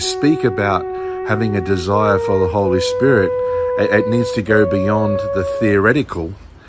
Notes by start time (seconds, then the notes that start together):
0.00 F#4
1.91 A#4
2.58 B4
4.46 C#5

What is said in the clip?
speak about having a desire for the Holy Spirit, it, it needs to go beyond the theoretical,